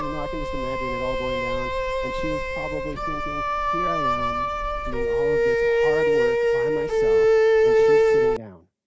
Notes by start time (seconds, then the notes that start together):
0.00 C5
2.96 D5
4.92 A#4
6.89 A4